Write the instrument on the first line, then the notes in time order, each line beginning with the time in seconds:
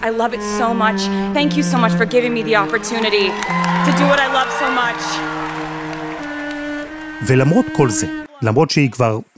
cello
0.00 A#3
0.33 G#3
0.66 G3
1.39 F3
2.07 D#3
2.75 G#3
3.47 F3
4.14 A#3
4.82 D#3
6.18 D4
6.87 D#4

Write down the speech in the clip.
I love it so much. Thank you so much for giving me the opportunity to do what I love so much. ולמרות כל זה, למרות שהיא כבר